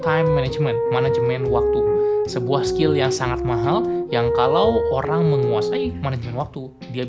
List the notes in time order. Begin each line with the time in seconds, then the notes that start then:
0.00 B4
0.47 A#4
1.37 G#4
2.29 F#4
3.21 F4
4.08 A#4
5.00 G#4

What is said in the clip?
time management, manajemen waktu. Sebuah skill yang sangat mahal yang kalau orang menguasai manajemen waktu, dia